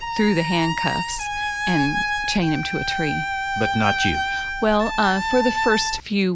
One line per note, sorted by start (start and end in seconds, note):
0.00 1.18 A#5
1.18 2.38 G#5
2.41 4.79 G5
4.79 5.99 A5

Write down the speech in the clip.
through the handcuffs and chain him to a tree. But not you. Well, uh, for the first few